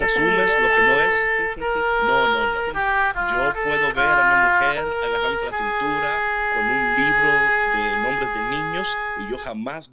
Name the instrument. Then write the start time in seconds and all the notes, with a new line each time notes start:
oboe
0.00 A4
1.60 A#4
2.74 G4
3.14 F4
3.54 A4
3.95 F4
4.75 A#4
5.51 G#4